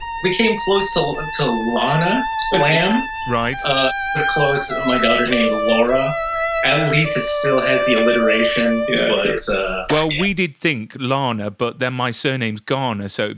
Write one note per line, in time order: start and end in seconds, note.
0.00 1.14 A#5
1.14 3.50 A5
3.51 4.69 G5
4.69 5.28 E5
5.29 5.88 D5
5.89 7.04 E5
7.04 9.39 D5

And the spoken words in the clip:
we came close to to Lana Lamb. right. Uh, so close. My daughter's name is Laura. At least it still has the alliteration. Yeah, but uh, Well, we did think Lana, but then my surname's Garner, so it'd